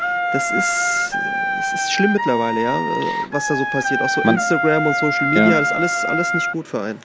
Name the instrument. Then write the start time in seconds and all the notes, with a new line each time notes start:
trumpet
0.00 F5
1.10 G5
2.17 A#5
3.30 G#5
3.83 G5
4.36 F5